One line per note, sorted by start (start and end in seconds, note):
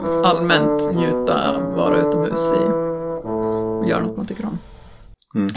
0.00 0.45 E3
0.47 0.93 D3
0.93 1.38 B2
1.40 1.82 C#3
1.82 2.27 D3
2.29 3.19 E3
3.23 4.14 A2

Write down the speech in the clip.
allmänt njuta, vara utomhus i och göra något man tycker om. Mm.